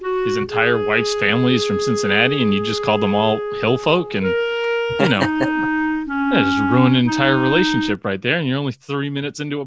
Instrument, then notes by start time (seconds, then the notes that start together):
clarinet
0.00 F#4
0.46 G#4
4.21 A#4
5.16 D#4
6.06 C#4
7.04 D#4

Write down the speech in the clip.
his entire wife's family is from Cincinnati and you just call them all hill folk and you know that just ruined an entire relationship right there and you're only three minutes into a